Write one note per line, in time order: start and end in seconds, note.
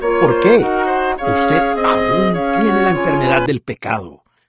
0.00 0.58 A#3
0.00 0.58 F4
0.00 0.29 C#5
0.00 0.58 C#5
0.29 0.58 C5
0.58 1.18 D#4
0.58 1.17 F#4
0.58 0.85 A#4
0.58 1.16 F#5
0.85 1.14 C5
1.17 1.74 C#4
1.17 2.63 G#4
1.17 1.75 C#5
1.17 1.75 F5
1.74 2.32 C4
1.74 2.34 D#5
1.74 2.33 D#5
2.32 2.90 C#4
2.32 3.21 C#5
2.32 2.64 F5
2.63 2.91 F#4
2.63 2.94 F#5
2.91 3.46 C#3
2.91 3.46 F4
2.91 3.46 G#5
3.22 3.46 B4